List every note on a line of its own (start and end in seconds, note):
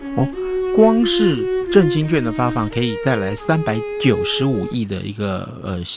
0.00 0.33 C#4
0.33 1.00 F#4
1.00 1.35 F4
1.35 1.65 F#4
1.65 2.00 F4
2.03 2.71 D#4
2.71 3.37 A#4
3.37 4.74 G#4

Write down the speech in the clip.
哦，光是振兴券的发放可以带来三百九十五亿的一个呃